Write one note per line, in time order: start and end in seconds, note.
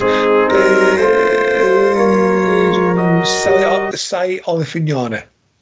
0.00 0.48 G#3
0.00 0.98 C4
0.00 0.98 D#4
0.00 0.48 G#4
0.48 0.96 G3
0.48 0.96 A#4
0.96 1.94 A3
0.96 2.96 F4
0.96 1.95 C5
1.95 2.45 A#3
1.95 3.91 A#4
1.95 2.96 C#5
2.45 2.93 G#3
2.93 3.43 F#3
2.93 3.91 F#4
2.93 3.91 D#5
3.45 3.91 G3